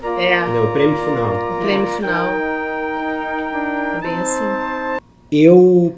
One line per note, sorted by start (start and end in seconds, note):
0.00 2.00 A#3
0.00 2.00 F4
0.00 2.01 D5
0.00 2.01 A#5
2.01 2.99 D#3
2.01 4.99 D#4
2.01 4.01 A#4
2.01 4.01 G5
2.99 3.49 D#4
3.52 4.02 D4
4.01 4.99 C4
4.01 4.99 C5
4.01 4.99 A5